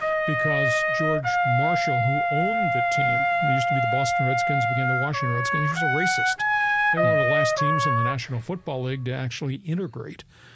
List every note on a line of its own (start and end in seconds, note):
0.00 1.21 D#5
1.23 5.12 F5
5.12 5.73 C#5
5.75 6.36 F#5
6.37 6.96 G#5
6.96 7.56 D#5
7.56 8.17 C#5